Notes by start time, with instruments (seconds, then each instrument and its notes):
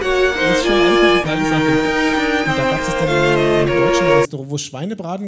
0.00 cello A#3, viola F#4, violin C#5 F#5
0.34 viola D#4, violin C5
0.62 viola F4, violin D5 G#5
1.22 cello D#3, viola D#4, violin A#4 G5
1.84 cello D#4
2.15 cello D4
2.45 cello C4, violin C5
2.78 cello A#3
3.06 cello A3, viola F4, violin F5
3.35 violin D#5
3.66 cello A#3, violin A#4 C#5